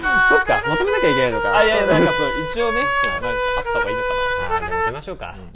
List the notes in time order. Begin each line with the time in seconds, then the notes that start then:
0.02 F#4
0.45 G#4
0.62 A#4
0.86 B4
1.30 A#4
1.70 B4
2.58 C#5
3.21 B4
3.64 A#4
3.85 B4
4.49 A4
4.60 G#4
4.69 A4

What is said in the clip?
そっか。求めなきゃいけないのか。あいやいやなんかそう一応ねこはい。うなんかあった方がいいのかなと。あーじゃあまとめましょうか、うん。